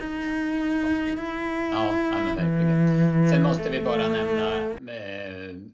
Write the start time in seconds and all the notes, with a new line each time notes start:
0.00 D#4
1.17 E4
2.37 E3
3.57 A3